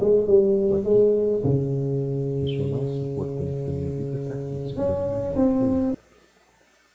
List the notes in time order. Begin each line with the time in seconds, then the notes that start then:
0.00 G#3
0.26 G3
0.84 G#3
1.43 C#3
4.76 C#4
5.35 C4